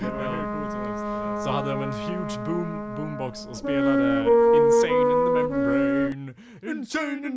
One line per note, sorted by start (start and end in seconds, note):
0.00 3.59 G#3
3.62 4.24 C#4
4.24 4.86 A#3
4.86 5.48 B3
5.48 6.11 C#4